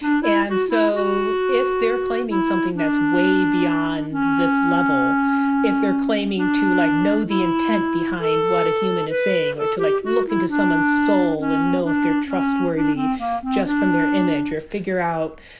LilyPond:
\new Staff \with { instrumentName = "clarinet" } { \time 4/4 \tempo 4 = 132 d'8 e'8 fis'8 e'8 fis'2~ | fis'4 e'4 d'2~ | d'4 cis'2.~ | cis'2 d'2 |
e'2 a'2 | b'4 a'8 g'8 fis'8 e'8 d'4~ | d'4 cis'4 d'4 cis'4 | d'8 c'8 ais8 c'8 d'2 | }